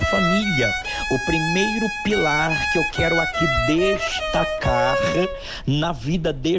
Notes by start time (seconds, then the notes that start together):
0.00 E5
0.41 F#5
0.84 G#5
2.10 F#5
2.49 G#5
2.94 F#5
3.33 E5
3.77 D#5
3.98 E5
4.10 F#5
4.19 D#5
4.62 C#5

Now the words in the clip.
família. O primeiro pilar que eu quero aqui destacar na vida de